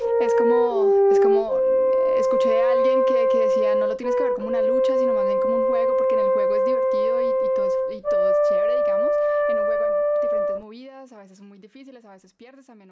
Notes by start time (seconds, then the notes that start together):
0.00 A#4
0.70 G4
1.48 C5
4.02 B4
4.40 C5
8.04 D5